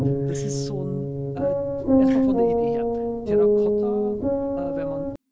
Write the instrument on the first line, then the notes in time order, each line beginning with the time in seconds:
tuba
0.00 C#3
1.38 C#4
1.87 C4
2.34 A#3
3.26 G#3
4.21 C#4